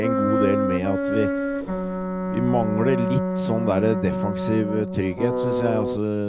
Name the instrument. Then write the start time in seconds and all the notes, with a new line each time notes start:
bassoon
0.00 C4
0.81 C#4
1.67 F#3
5.15 B2